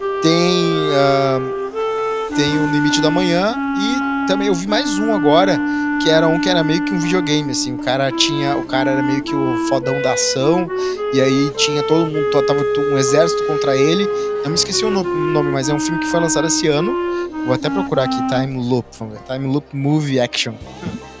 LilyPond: \new Staff \with { instrumentName = "clarinet" } { \time 4/4 \tempo 4 = 104 g'2. a'4 | d'2 cis'2 | d'1~ | d'2 e'4 d'4 |
e'4 b'4 e'8 fis'8 gis'4 | a'4 gis'2.~ | gis'4. fis'8 f'4 dis'4~ | dis'4 f'4 dis'8 cis'8 c'4 | }